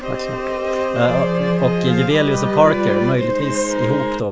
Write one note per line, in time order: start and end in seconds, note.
0.00 1.06 C4
0.00 1.06 G4
0.00 2.11 C5
0.00 1.06 D#5
1.06 2.10 F3
1.06 2.09 G#4
1.06 1.59 D5
1.61 1.87 D#5
1.87 2.13 F5
2.09 3.15 G3
2.09 2.62 G4
2.09 3.17 B4
2.09 2.65 D#5
2.64 3.16 F4
2.64 3.18 D5
3.16 4.20 G#3
3.16 4.20 D#4
3.16 3.69 C5
3.16 4.20 C5
3.69 4.20 A#4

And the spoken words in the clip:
verkligen. Eh, och Juvelius och Parker möjligtvis ihop då